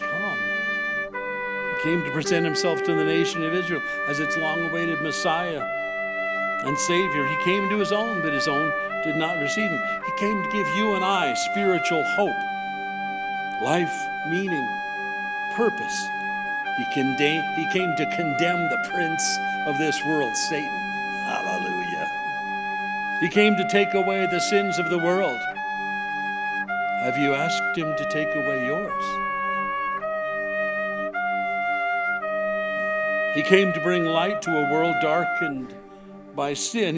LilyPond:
\new Staff \with { instrumentName = "trumpet" } { \time 4/4 \tempo 4 = 54 d''4 b'4 g'4 d''4~ | d''4 e''4 c''4 d''4 | e''4 c''4 f''4 g''4~ | g''4 gis''2 g''4 |
f''4 g''4 gis''2~ | gis''4 f''4. fis''8 gis''4 | f''4 dis''4 cis''4 dis''4 | f''4 dis''2 f''4 | }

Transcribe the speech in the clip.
come? He came to present himself to the nation of Israel as its long awaited Messiah and Savior. He came to his own, but his own did not receive him. He came to give you and I spiritual hope, life, meaning, purpose. He, he came to condemn the prince of this world, Satan. Hallelujah. He came to take away the sins of the world. Have you asked him to take away yours? He came to bring light to a world darkened by sin.